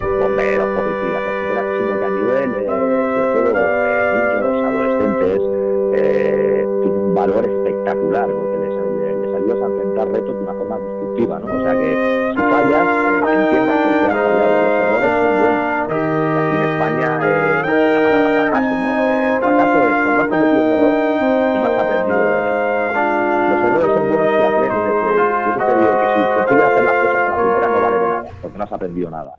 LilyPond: <<
  \new Staff \with { instrumentName = "trumpet" } { \time 4/4 \tempo 4 = 68 d''2. e''4 | f''4 e''4 d''2~ | d''1~ | d''4 dis''4 f''4 g''4 |
f''2 dis''4. f''8 | g''4 gis''4 f''4 g''4~ | g''4 f''2 dis''4 | c''4 dis''4 f''4 cis''4 | }
  \new Staff \with { instrumentName = "horn" } { \time 4/4 b'2. c''4 | d''4 c''4 b'2~ | b'1~ | b'4 c''4 ais'2 |
c''4 ais'2. | dis''4. c''4 ais'4. | c''2 f'4 ais'4 | gis'4 c''2 ais'4 | }
  \new Staff \with { instrumentName = "trombone" } { \time 4/4 g'1~ | g'1~ | g'1~ | g'2 f'4 dis'8 d'8 |
dis'4 d'4 g'4. gis'8 | ais'4 dis'4 f'4 dis'4~ | dis'2 d'4 dis'4~ | dis'8 f'8 fis'4 f'2 | }
  \new Staff \with { instrumentName = "tuba" } { \time 4/4 g2. c'4 | b4 c'4 g2~ | g1~ | g4 c'4 d'4 dis'4 |
gis4 ais4 dis2 | dis'8 d'8 c'4 d'4 dis'8 d'8 | c'8 ais8 gis2 g4 | gis2 a4 ais4 | }
>>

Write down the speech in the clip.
bomberos, policías, etcétera, sino que a nivel, sobre todo, niños, adolescentes, eh, tiene un valor espectacular porque les, les, ayudas a enfrentar retos de una forma constructiva, ¿no? O sea que si fallas, eh, entiendas por qué has fallado. Los errores son buenos. Aquí en España eh, la palabra fracaso, ¿no? Eh, fracaso es cuando has cometido un error y no has aprendido de él. Los errores son buenos si aprendes de ellos. Yo siempre digo que si consigues hacer las cosas a la primera no vale de nada, porque no has aprendido nada.